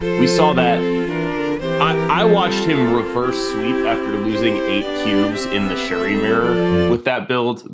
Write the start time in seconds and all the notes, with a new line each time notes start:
0.00 F3 F4 A4 C5
0.52 C4 F4 A4
1.07 E3 D4 A#4
1.35 D3
1.59 E3 C4 G4 C5
1.85 A#4
2.13 F3 F4 A4
2.40 G3
2.67 A3
2.95 A#3
3.21 C4 E4 G4
4.29 E4 G4 C5
4.81 B3 D4 D5
5.32 C4 E5
5.63 B3
5.90 A3 A4
6.13 G3
6.41 F3 F4 D5